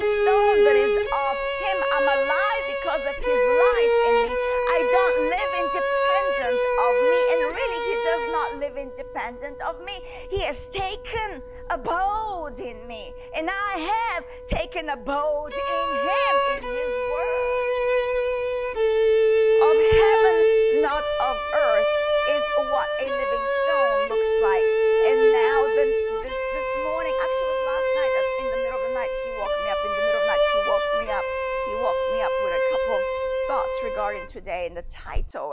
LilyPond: \new Staff \with { instrumentName = "violin" } { \time 4/4 \tempo 4 = 56 gis'4 cis''2 b'8 ais'8 | b'4 cis''4 b'4 ais'4 | b'1~ | b'2~ b'8 cis''4 b'8~ |
b'4. a'2 d''8~ | d''4. cis''4 a'4.~ | a'8 c''2. d''8~ | d''4 c''2. | }